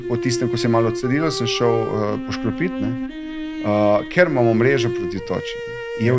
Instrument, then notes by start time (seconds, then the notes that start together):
viola
0.00 F4
1.03 G4
2.07 C4
3.08 D#4
4.15 F4
5.16 A#4